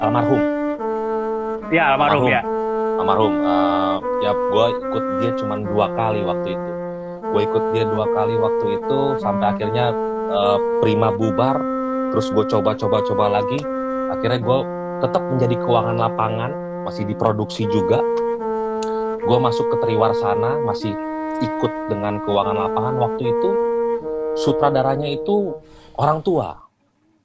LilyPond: \new Staff \with { instrumentName = "bassoon" } { \time 4/4 \tempo 4 = 75 d'4 a4 gis4 a4 | d'4 b4 c'4 f4~ | f4 a4 ais4 a8 g8 | a4 ais4 c'2 |
b4 c'4 f2~ | f2 ais4 a4 | ais2 dis'2 | a4 ais4 dis2 | }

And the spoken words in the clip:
almarhum. Ya almarhum, almarhum. ya. Almarhum uh, ya gue ikut dia cuma dua kali waktu itu. Gue ikut dia dua kali waktu itu sampai akhirnya uh, prima bubar. Terus gue coba-coba-coba lagi akhirnya gue tetap menjadi keuangan lapangan masih diproduksi juga. Gue masuk ke Triwarsana masih ikut dengan keuangan lapangan. Waktu itu sutradaranya itu orang tua.